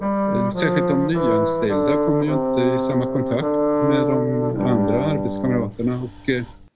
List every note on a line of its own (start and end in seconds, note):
0.00 0.53 G3
0.53 1.10 F3
1.13 1.67 E3
1.67 2.23 D3
2.25 3.39 C3
3.40 4.53 D3
4.54 5.68 G2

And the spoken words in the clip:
Eh, särskilt de nyanställda kommer ju inte i samma kontakt med de andra arbetskamraterna och eh,